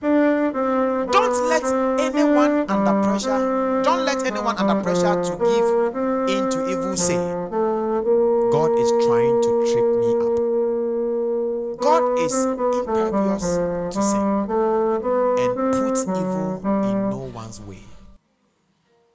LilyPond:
\new Staff \with { instrumentName = "bassoon" } { \time 4/4 \tempo 4 = 112 d'4 c'4 b4 c'4 | d'4 g4 c'2 | gis8 g8 f4 ais4 c'4~ | c'4 f4 a4 ais4~ |
ais1~ | ais2 b4 c'8 b8 | a8 g8 f4 g4 a4 | b4 c'4 fis4 g4 | }